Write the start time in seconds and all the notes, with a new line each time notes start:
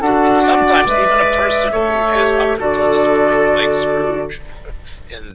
0.00 D4 F#4 A4 F#5
0.42 D5
0.86 G#3 B4 E5
1.71 A3 A4 C#5
2.14 G4
2.58 D3 F#4 A4 D5